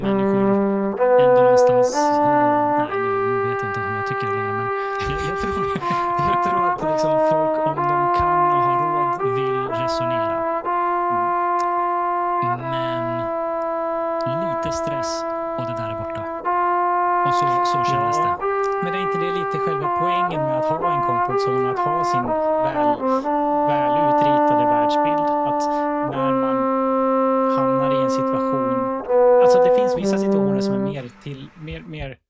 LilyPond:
\new Staff \with { instrumentName = "trombone" } { \time 4/4 \tempo 4 = 62 g4 b4 d'4 g'4~ | g'2 f'4 dis'4 | f'4. g'8 e'4 f'4~ | f'4 e'2.~ |
e'4 f'2 g'4~ | g'8 f'8 dis'8 f'8 g'8 f'8 dis'8 d'16 c'16 | d'2. c'4~ | c'2 b4 g4 | }